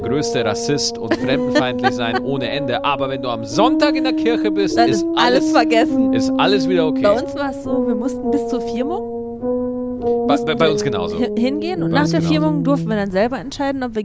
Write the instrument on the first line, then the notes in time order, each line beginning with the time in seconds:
tuba
0.00 A#3
1.20 B3
2.33 C#4
3.52 D#4
4.73 E4
5.28 D#4
5.88 C4
7.06 C#4
7.68 B3
8.22 A#3
9.41 B3
10.01 A#3
10.59 G#3
11.74 E3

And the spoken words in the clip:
größte Rassist und fremdenfeindlich sein ohne Ende, aber wenn du am Sonntag in der Kirche bist, Dann ist ist alles alles vergessen. ist alles wieder okay. Bei uns war es so, wir mussten bis zur Firmung bei, bei, bei uns genauso. hi- hingehen und Bei nach der genauso. Firmung durften wir dann selber entscheiden, ob wir